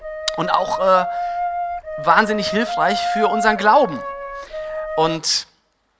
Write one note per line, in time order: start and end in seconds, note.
0.00 0.90 D#5
0.92 1.81 F5
1.82 2.66 D#5
2.66 3.56 F5
3.56 4.46 C#5
4.49 5.17 D#5